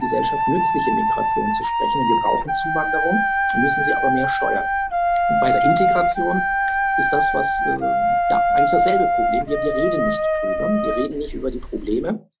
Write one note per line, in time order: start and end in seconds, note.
0.00 1.61 A5
1.61 2.43 A#5
2.47 4.90 G5
4.90 6.13 F5
6.14 7.79 G5
7.80 9.44 F5
9.46 11.10 D#5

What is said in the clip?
Gesellschaft nützliche Migration zu sprechen. Denn wir brauchen Zuwanderung, müssen sie aber mehr steuern. Und bei der Integration ist das, was äh, ja eigentlich dasselbe Problem. Wir, wir reden nicht drüber. Wir reden nicht über die Probleme.